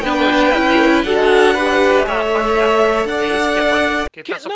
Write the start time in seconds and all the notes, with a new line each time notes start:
0.00 B3 D4 B4 G5
0.54 C#4 E4
1.03 D4 F#4 A4 F#5
1.54 G4 B4
2.06 A3 A4 C#5 E5
3.04 D4 D5 F#5